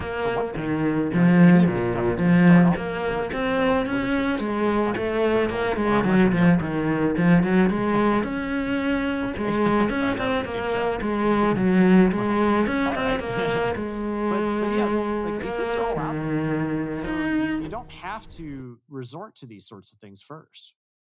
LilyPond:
\new Staff \with { instrumentName = "cello" } { \time 4/4 \tempo 4 = 109 ais4 dis4 f4 ais,4 | f4 ais4 c'4 cis'4 | gis4 a4 ais8 gis8 fis8 f8 | dis4 f8 fis8 gis4 cis'4~ |
cis'4 gis4 cis'8 c'8 ais4 | gis4 fis4 gis4 cis'8 c'8 | ais4 gis2. | ais4 dis2 dis'4 | }